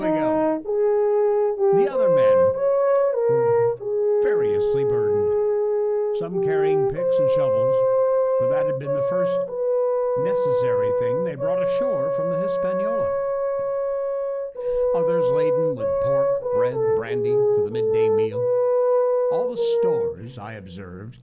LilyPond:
\new Staff \with { instrumentName = "horn" } { \time 4/4 \tempo 4 = 95 dis'4 gis'4. g'8 c''4 | cis''4 ais'4 gis'2~ | gis'2 g'4 c''4~ | c''2 cis''4 b'4~ |
b'2 cis''2~ | cis''2. b'4~ | b'4 cis''4 b'8 a'8 gis'4 | a'4 b'2 ais'4 | }